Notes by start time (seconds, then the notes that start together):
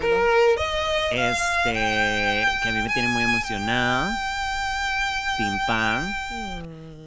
0.01 A#4
0.56 D#5
1.16 F5
1.74 G5
2.88 G#5
3.43 G5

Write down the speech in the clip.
¿verdad? Este, que a mí me tiene muy emocionada. Pim pam. Mm,